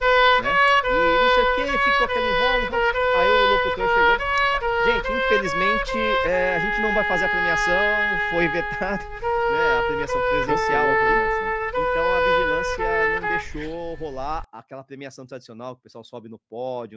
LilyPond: \new Staff \with { instrumentName = "oboe" } { \time 4/4 \tempo 4 = 143 b'4 cis''4 b'2 | cis''4 b'4. ais'8 b'4~ | b'4 ais'4 cis''4 ais'4 | c''4 cis''4 c''4 gis'4~ |
gis'1~ | gis'2 ais'2 | b'4 a'2. | b'2~ b'8 a'4 gis'8 | }